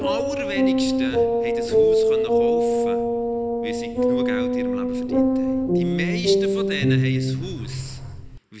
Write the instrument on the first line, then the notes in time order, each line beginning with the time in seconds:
tuba
0.00 C#4
0.55 C4
1.13 A#3
1.70 A3
2.26 A#3
3.96 B3
5.11 C4
5.67 F3
6.23 G3
6.81 C3